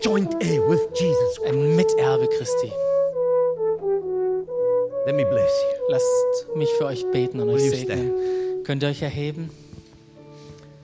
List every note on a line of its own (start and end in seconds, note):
0.00 0.22 A4
0.24 0.45 E4
0.45 0.90 A4
0.91 1.36 B4
1.37 2.45 A4
2.45 2.67 B4
2.68 3.12 C#5
3.12 3.56 B4
3.56 3.79 A4
3.81 4.01 G4
4.01 4.45 F#4
4.47 4.89 B4
4.89 5.78 C#5
5.78 6.44 B4
6.48 6.89 A#4
6.89 7.33 F#4
7.34 7.78 G#4
7.80 8.69 F#4